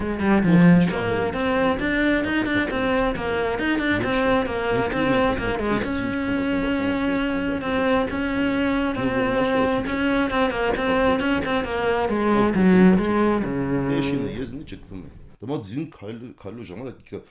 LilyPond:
\new Staff \with { instrumentName = "cello" } { \time 4/4 \tempo 4 = 134 gis8 g8 f4 ais4 c'4 | d'4 dis'8 d'8 c'4 ais4 | dis'8 d'8 c'4 ais4 c'4 | ais8 gis8 cis'2.~ |
cis'4 c'4 cis'2 | c'2 cis'4 c'8 ais8 | c'4 cis'8 c'8 ais4 gis4 | fis4 gis4 cis2 | }